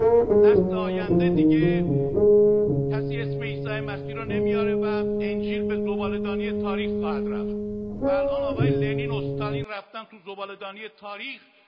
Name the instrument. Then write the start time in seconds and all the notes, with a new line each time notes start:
tuba
0.00 A#3
0.28 G#3
0.54 F#3
1.09 F3
1.34 D#3
1.61 F3
1.86 C#3
2.15 G#3
2.68 C#3
4.28 G#3
8.01 C#4
8.59 C#3